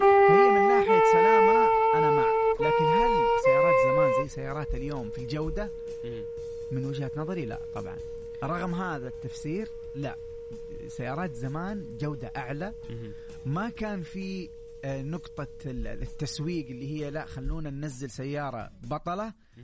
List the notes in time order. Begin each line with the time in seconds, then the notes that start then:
0.00 G4
0.85 A4
2.58 A#4
3.42 C5
4.25 A#4